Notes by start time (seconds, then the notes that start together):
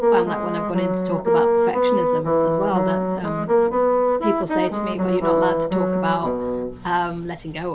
0.00 A#3
0.24 G#3
0.73 F#3
1.24 A#3
1.72 B3
2.24 E3
2.72 F#3
3.22 G#3
3.47 A#3
3.70 B3
4.19 E4
4.49 D#4
4.70 G#3
4.97 F#3
5.20 E3
5.69 F#3
6.21 B2